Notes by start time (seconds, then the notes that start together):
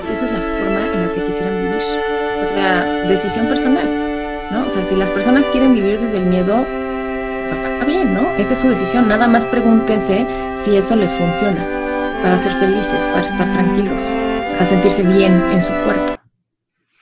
0.00 C#4 E4 A4 E5
1.15 D4 F#5
4.62 B3 G4 D5
5.77 C4 E5
8.12 C3
10.39 C4
10.99 F5
11.55 B3 D4 G5
12.12 A3 C4
12.44 F4
12.72 B3 D4
13.27 G3 B3
13.85 A3 C4 F5
14.43 B3 D4
15.01 C4 E4 E5
15.59 B3 D4